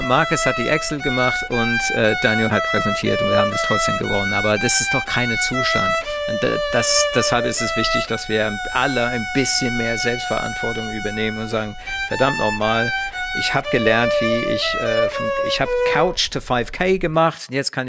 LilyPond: \new Staff \with { instrumentName = "violin" } { \time 4/4 \tempo 4 = 119 e''2 fis''4 g''4 | fis''4 e''4 d''4 e''4 | fis''4 g''4 fis''4 e''4 | d''2. e''4 |
fis''1~ | fis''2.~ fis''8 g''8 | a''4 g''4 fis''4 d''4~ | d''4 e''8 d''8 cis''4 b'4 | }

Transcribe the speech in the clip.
Marcus hat die Excel gemacht und äh, Daniel hat präsentiert und wir haben das trotzdem gewonnen. Aber das ist doch keine Zustand. Und das, deshalb ist es wichtig, dass wir alle ein bisschen mehr Selbstverantwortung übernehmen und sagen, verdammt nochmal, ich habe gelernt, wie ich, äh, vom, ich habe Couch to 5K gemacht, jetzt kann